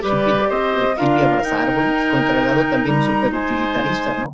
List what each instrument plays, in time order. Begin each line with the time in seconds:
0.00 bassoon G3, clarinet G4, oboe B4
0.06 flute D5
0.48 bassoon C4, oboe C5, flute D#5
0.96 bassoon D4, clarinet F4, oboe A#4, flute F5
1.41 bassoon D#4, clarinet D#4, flute G5
2.84 bassoon G3, flute A#5
3.31 bassoon G#3, oboe C5, flute G#5